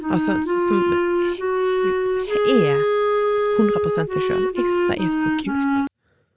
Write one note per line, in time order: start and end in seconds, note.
0.00 0.45 D#4
0.45 1.36 F4
1.37 2.26 F#4
2.26 4.06 G#4
4.06 4.52 F#4
4.53 4.95 F4
4.95 5.40 D#4
5.43 5.87 C#4